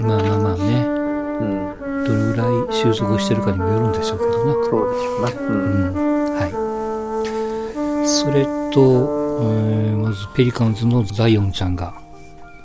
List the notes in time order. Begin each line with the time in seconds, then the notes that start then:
0.00 A3
0.56 D4
1.79 C#4
2.38 B3
2.66 A3
2.97 G3
3.57 A3
4.17 A#3
4.73 B3
5.33 C#4
5.92 D4
6.51 A3
7.74 D4
8.90 D3